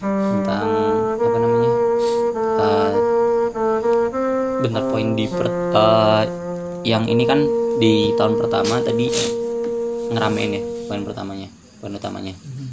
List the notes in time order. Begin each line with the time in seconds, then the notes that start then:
0.01 G3
0.59 A3
1.17 A#3
2.33 A3
2.91 A#3
3.53 A3
3.81 A#3
4.11 C4
4.71 C3
5.29 F3
7.04 A#3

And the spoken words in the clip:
Tentang apa namanya? Eh bentar poin di per, eh, yang ini kan di tahun pertama tadi ngeramein ya poin pertamanya poin utamanya.